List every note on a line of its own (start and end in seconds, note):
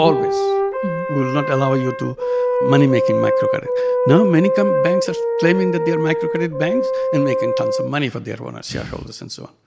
0.01 0.72 G4
0.72 2.17 C5
2.18 2.88 B4
2.88 3.60 C5
3.63 4.35 B4
4.35 5.06 C5
5.06 6.50 A#4
6.51 7.92 C5